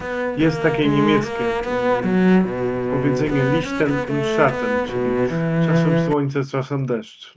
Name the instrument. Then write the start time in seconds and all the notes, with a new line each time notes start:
cello
0.00 B3
0.42 A#3
0.83 G#3
1.23 A#3
1.63 B3
2.03 F#3
2.44 B2
3.29 B3
3.63 C#4
3.89 B3
4.07 A3
4.49 B3
4.88 B2
5.29 E3